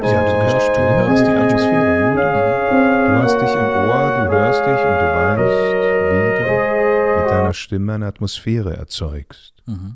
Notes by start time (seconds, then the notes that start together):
0.00 G#3 D#4 C5 G#5
1.06 C4 G#4 D#5
2.14 C#4 C#5 F5
2.70 C4
3.21 A#3 F#4 F#5
4.28 G#3 G#4 F5
5.36 F#3 A#4 D#5
6.42 G#3 G#4 C5
7.24 F#4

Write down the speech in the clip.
So, so ein Hörspiel, du Hörbuch die einsprechen. Atmosphäre, nur du. Du hast dich im Ohr, du hörst dich und du weißt, wie du mit deiner Stimme eine Atmosphäre erzeugst.